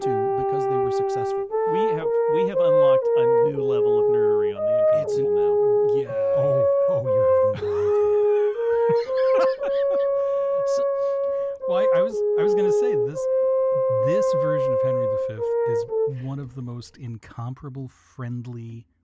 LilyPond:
\new Staff \with { instrumentName = "horn" } { \time 4/4 \tempo 4 = 119 g'2. a'4 | ais'4 c''4 ais'4 gis'4~ | gis'4 dis''4 gis'2 | cis''2 c''4 gis'4~ |
gis'4 ais'4 c''4 cis''4~ | cis''2. c''4 | gis'2 c''2~ | c''2~ c''8 ais'4 a'8 | }